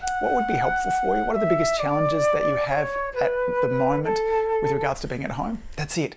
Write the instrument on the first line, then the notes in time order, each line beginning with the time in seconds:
flute
0.00 F#5
1.33 E5
1.77 D5
2.68 C#5
3.14 B4
4.04 A4